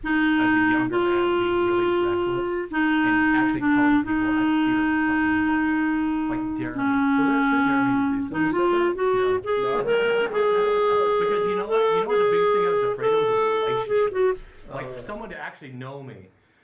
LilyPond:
\new Staff \with { instrumentName = "clarinet" } { \time 4/4 \tempo 4 = 134 dis'2 f'2~ | f'2 dis'2 | d'4 dis'2.~ | dis'2. cis'4~ |
cis'2~ cis'8 dis'8 f'4 | fis'4 gis'4 ais'4 gis'4~ | gis'2 a'4 gis'4~ | gis'4 a'2 gis'8 fis'8 | }